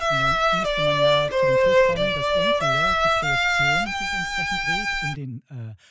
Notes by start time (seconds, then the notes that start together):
0.00 E5
0.64 D5
1.31 C5
1.96 D5
2.60 E5
3.22 F5
3.86 G5